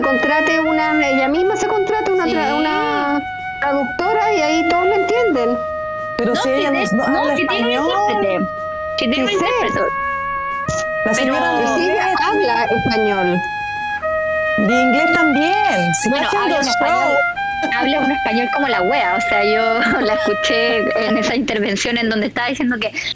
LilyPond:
\new Staff \with { instrumentName = "trumpet" } { \time 4/4 \tempo 4 = 90 dis''4 f''4 fis''2~ | fis''2 f''2 | dis''1~ | dis''2 cis''2 |
dis''4 gis''2 g''4 | gis''4 dis''4 f''4 g''4 | gis''4 f''4 g''2 | f''2 dis''2 | }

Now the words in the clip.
contrate una, ella misma se contrate una, una traductora y ahí todos le entienden. Pero si ella no, habla español. Si tiene un intérprete. La señora pero, ella habla español. Y inglés también. Si bueno, habla un, español, habla un español como la wea. O sea, yo la escuché en esa intervención en donde estaba diciendo que